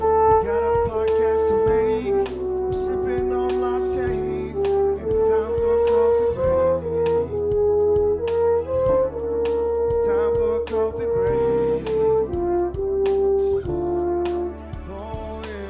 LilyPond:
\new Staff \with { instrumentName = "horn" } { \time 4/4 \tempo 4 = 132 a'4 ais'4 a'2~ | a'8 g'8 fis'2.~ | fis'2 g'4 a'4 | ais'2 c''4 ais'4 |
gis'2 ais'4 c''4 | ais'2.~ ais'8 a'8 | ais'2 a'4 f'4 | g'2 f'2 | }